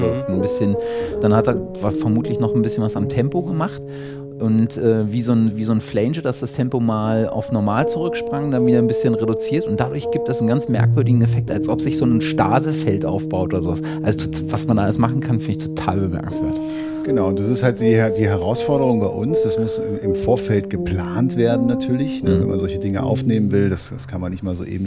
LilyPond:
\new Staff \with { instrumentName = "tuba" } { \time 4/4 \tempo 4 = 81 cis'8 b8 ais8 gis8 fis8 dis8 gis4 | cis1~ | cis4. cis'4 ais4 a8~ | a4. ais4 ais,4 dis8~ |
dis1~ | dis2 dis'4 g4 | a4 ais4 a4 g4 | f4 c'4 g4 c4 | }